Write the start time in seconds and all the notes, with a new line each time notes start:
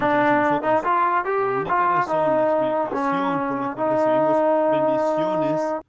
0.00 D4
0.62 D#4
0.84 F4
1.24 G4
1.68 F4
2.07 D#4
2.93 C#4
3.76 D#4